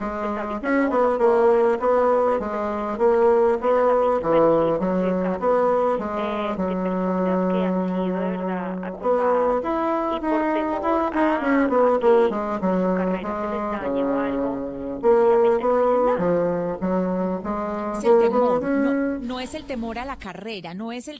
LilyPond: \new Staff \with { instrumentName = "bassoon" } { \time 4/4 \tempo 4 = 100 gis4 cis'8 b8 ais4 b4 | gis4 ais4 b4 e4 | fis4 b4 gis4 fis4~ | fis2. b4 |
e'4 dis'4 e'8 dis'8 cis'8 b8 | ais8 gis8 fis4 gis4 cis4~ | cis4 ais4 b4 f4 | fis4 gis4 ais8 b8 cis'4 | }